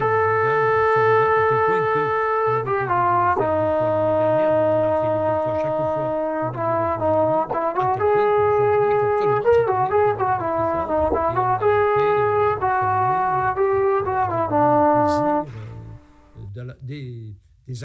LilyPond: \new Staff \with { instrumentName = "trombone" } { \time 4/4 \tempo 4 = 124 a'1~ | a'4. g'8 f'4 dis'4~ | dis'1~ | dis'4. e'4 dis'4 e'8 |
fis'8 gis'2. ais'8 | fis'8 gis'8 fis'8 e'4 dis'8 e'8 fis'8 | gis'2 fis'2 | g'4 fis'8 e'8 d'2 | }